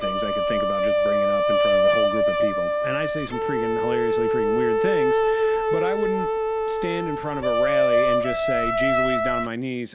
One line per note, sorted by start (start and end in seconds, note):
0.00 3.29 D5
3.31 7.41 A4
7.41 8.23 D5
8.23 9.47 E5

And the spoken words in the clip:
things I could think about just bringing up in front of a whole group of people. And I say some freaking hilariously freaking weird things, but I wouldn't stand in front of a rally and just say, "Geez Louise, down on my knees."